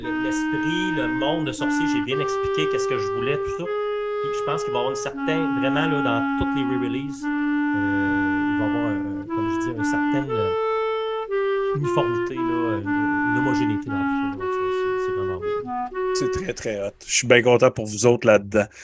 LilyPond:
\new Staff \with { instrumentName = "clarinet" } { \time 4/4 \tempo 4 = 117 dis'2. d'4 | g'2. gis'4~ | gis'2 cis'2~ | cis'2 d'2~ |
d'2 e'4 d'4 | a'2 g'4 f'4 | e'4 d'2 cis'4 | fis'2 gis'8 b8 fis'4 | }